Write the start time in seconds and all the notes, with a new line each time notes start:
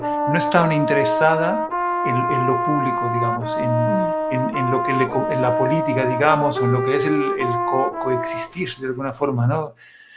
0.00 D4
0.59 D#4
1.70 F4
3.40 D#4
4.52 F4
5.10 D#4
6.27 D4
6.55 G4
7.38 F4
7.92 E4